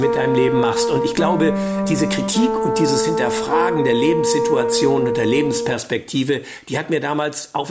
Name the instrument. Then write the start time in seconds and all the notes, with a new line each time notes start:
bassoon
0.00 A#3
1.17 G3
2.32 A3
3.48 A#3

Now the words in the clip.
mit deinem Leben machst. Und ich glaube, diese Kritik und dieses Hinterfragen der Lebenssituation und der Lebensperspektive, die hat mir damals, auch